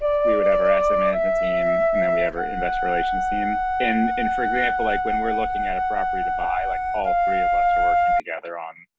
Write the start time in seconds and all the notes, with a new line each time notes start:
0.00 D5
1.12 E5
2.35 F#5
7.04 F5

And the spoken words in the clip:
we would have our asset management team and then we have our investor relations team. And and for example like when we're looking at a property to buy like all three of us are working together on